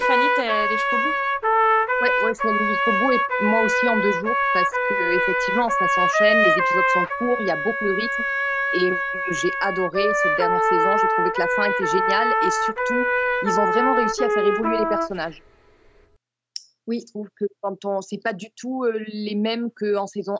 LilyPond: \new Staff \with { instrumentName = "trumpet" } { \time 4/4 \tempo 4 = 127 b'4 cis''2 a'4 | b'4 cis''2 b'4~ | b'4 cis''4 b'2 | cis''4 dis''4 c''4 cis''4~ |
cis''1~ | cis''4 d''4 a'2 | b'4 a'2 b'4~ | b'8 a'4. gis'4 e'4 | }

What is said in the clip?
Fanny, t'es allée jusqu'au bout? Ouais, ouais, je suis allée jusqu'au bout et moi aussi en deux jours parce que effectivement ça s'enchaîne, les épisodes sont courts, il y a beaucoup de rythme et j'ai adoré cette dernière saison. J'ai trouvé que la fin était géniale et surtout ils ont vraiment réussi à faire évoluer les personnages. Oui, je trouve que quand on c'est pas du tout euh, les mêmes qu'en saison